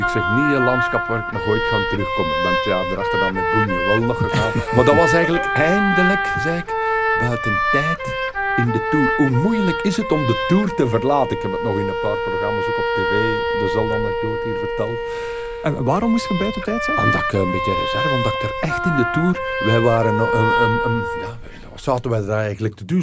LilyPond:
\new Staff \with { instrumentName = "oboe" } { \time 4/4 \tempo 4 = 90 f'2 ais'4 c''4~ | c''8 ais'8 a'8 c''8 ais'4 a'4 | g'2 a'4 d''4 | c''8 g'8 a'4 ais'4 c''4 |
ais'1~ | ais'1 | c''4 d''4 c''2 | f'4 c''4 ais'2 | }